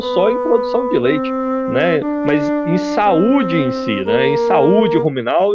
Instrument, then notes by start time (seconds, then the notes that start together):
bassoon
0.00 B3
1.01 C4
2.00 D4
3.03 C4
4.04 A#3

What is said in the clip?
só em produção de leite né, mas em saúde em si, né, em saúde ruminal